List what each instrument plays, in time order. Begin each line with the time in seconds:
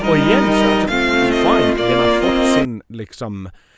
0.00 cello G3, viola D#4, violin A#4 D#5
0.87 cello A3, viola C4, violin F4 F5
1.30 violin D#5
1.77 cello A#3, viola A#3, violin D5
2.20 viola C4, violin D#5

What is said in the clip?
och, igen så alltså, fine, den har fått sin liksom